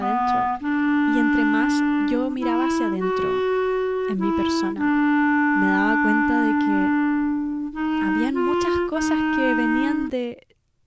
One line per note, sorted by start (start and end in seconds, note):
0.00 0.59 B3
0.60 2.38 D4
2.38 2.97 E4
2.97 4.16 F#4
4.17 4.75 E4
4.75 7.72 D4
7.72 8.31 D#4
8.32 8.90 F4
8.90 10.09 D#4